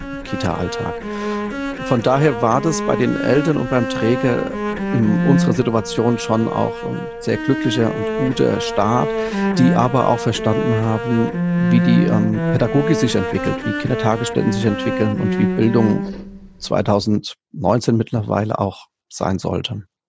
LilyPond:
\new Staff \with { instrumentName = "cello" } { \time 4/4 \tempo 4 = 119 cis'8 c'8 ais4 gis4 cis'8 c'8 | ais4 gis4 cis'4 c'4~ | c'4 gis8 g8 f4 ais4~ | ais2~ ais8 dis'4 a8~ |
a8 ais4 a4 g8 f8 ais8~ | ais8 a4 ais4 f4.~ | f8 e8 a4 ais8 c'8 d'8 a8 | ais8 g8 c'4 fis4 g4 | }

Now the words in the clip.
Kita-Alltag. Von daher war das bei den Eltern und beim Träger in unserer Situation schon auch ein sehr glücklicher und guter Start, die aber auch verstanden haben, wie die ähm, Pädagogik sich entwickelt, wie Kindertagesstätten sich entwickeln und wie Bildung 2019 mittlerweile auch sein sollte.